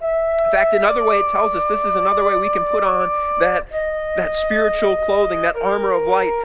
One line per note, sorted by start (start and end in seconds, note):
0.00 0.86 E5
0.86 3.63 D5
3.70 5.54 D#5
5.54 6.44 A#4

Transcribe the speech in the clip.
In fact, another way it tells us this is another way we can put on that, that spiritual clothing, that armor of light.